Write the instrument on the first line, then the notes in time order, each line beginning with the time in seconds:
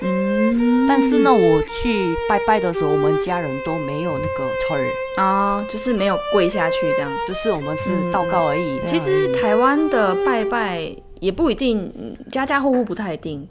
violin
0.00 C5
0.58 A#4
1.11 A4
1.67 A#4
2.72 G4
3.28 C5
5.97 D5
6.52 C5
7.04 A#4
7.30 D#5
7.60 C5
9.21 B4
9.73 G4